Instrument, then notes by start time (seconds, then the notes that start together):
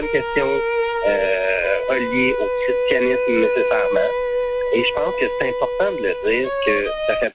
violin
0.00 A#4
1.62 B4
6.43 C#5
6.85 D#5